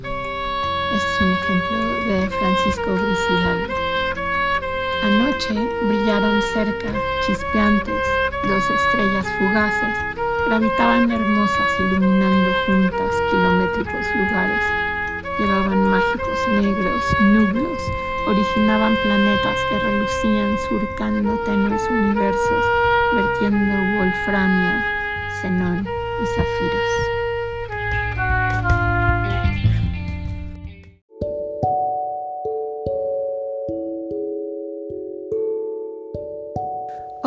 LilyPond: \new Staff \with { instrumentName = "oboe" } { \time 4/4 \tempo 4 = 65 cis''2~ cis''8 c''8 ais'4 | c''8 cis''8 c''4 ais'4. c''8 | cis''8 c''8 cis''4 gis'4 ais'8 c''8 | cis''4 c''4 ais'4 gis'4~ |
gis'8 cis''8 ais'8 c''8 cis''4 c''4~ | c''2. ais'8 a'8 | ais'4. gis'2~ gis'8 | ais'2 gis'8 fis'8 f'4 | }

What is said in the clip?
Este es un ejemplo de Francisco Briz Hidalgo. Anoche brillaron cerca, chispeantes, dos estrellas fugaces Gravitaban hermosas, iluminando juntas kilométricos lugares. Llevaban mágicos negros, nublos, originaban planetas que relucían surcando tenues universos, vertiendo wolframio, xenón y zafiros.